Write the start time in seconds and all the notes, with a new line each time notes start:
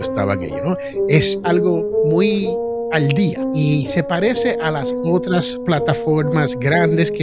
0.00 C4
0.50 C#4
0.93 G3
1.44 G#3
1.91 A3
2.42 A#3
3.35 C4
3.85 C#4
4.34 A#3
4.79 B3
5.77 A#3
6.21 B3
6.71 G#3